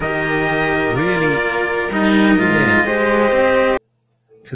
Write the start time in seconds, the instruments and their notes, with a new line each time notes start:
0.00 cello D#3 G4, violin A#4, trumpet D#5
0.93 cello A#3 F4, trumpet D5
1.90 cello G3 D#4, trumpet D#5
2.38 cello G#2 F4
2.84 cello G#3 G4, violin C5
3.31 cello C4